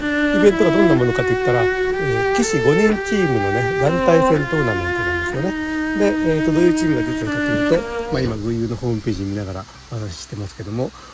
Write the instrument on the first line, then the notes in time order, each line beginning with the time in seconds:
cello
0.00 D4
0.49 E4
0.97 F#4
1.94 G4
2.42 A4
2.92 G4
3.87 C4
4.37 F4
5.35 D#4
7.26 D4
7.76 A#3